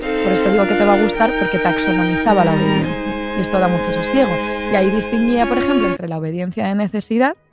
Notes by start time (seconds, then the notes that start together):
0.00 C4 D#4 A4 F5
0.56 D4 F4 A#4
1.14 D#4 G5
2.26 G3 A#5
2.82 G#3 C5 G#5
5.40 C#4 F4 C#5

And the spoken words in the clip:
por esto digo que te va a gustar, porque taxonomizaba la obediencia. Y esto da mucho sosiego. Y ahí distinguía, por ejemplo, entre la obediencia de necesidad,